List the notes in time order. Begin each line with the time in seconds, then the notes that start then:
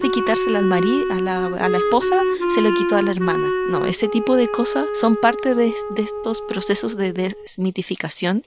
0.00 F#4
1.58 G#4
1.97 F#4
2.37 F4
3.17 F#4
3.94 G#4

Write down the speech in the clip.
de quitársela al marido, a la, esposa, se lo quitó a la hermana. No, ese tipo de cosas son parte de, estos procesos de desmitificación